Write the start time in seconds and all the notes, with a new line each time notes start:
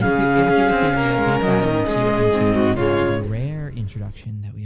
0.00 C#3 C#4 G#4 F5
0.49 C#4
0.70 C4
0.94 A#3 A#4
1.17 G#3
1.41 F#3 D#5
1.63 D#3
1.85 G#3 G#4
2.30 G#2 C4
2.55 F#4
2.76 C#3 G#3 F4 C#5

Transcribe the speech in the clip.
Into into Etheria, Beast Island, and She-Ra Unchained will have the rare introduction that we